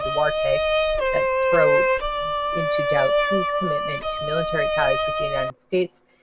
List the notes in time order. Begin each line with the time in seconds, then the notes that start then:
0.00 D#5
0.99 C5
2.00 D5
4.01 D#5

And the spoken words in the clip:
Duarte that throw into doubts his commitment to military ties with the United States,